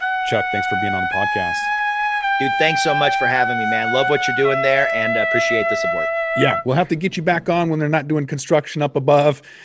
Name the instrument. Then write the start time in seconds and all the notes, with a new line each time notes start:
trumpet
0.00 F#5
1.11 G#5
2.22 G5
3.34 F#5
4.44 E5